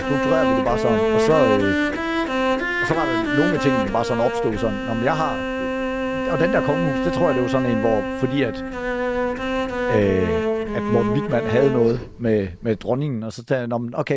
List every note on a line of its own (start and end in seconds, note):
0.00 0.65 C4
0.68 1.31 A3
1.31 1.60 C4
1.60 1.92 D4
1.96 2.27 E4
2.27 2.59 C4
2.59 2.91 F4
2.94 3.25 E4
3.25 3.55 D4
3.55 3.87 C4
3.88 4.52 A#3
4.55 8.72 C4
8.72 9.37 B3
9.37 9.69 C4
9.69 10.01 B3
10.03 10.66 A3
10.66 11.29 G#3
11.29 11.94 A3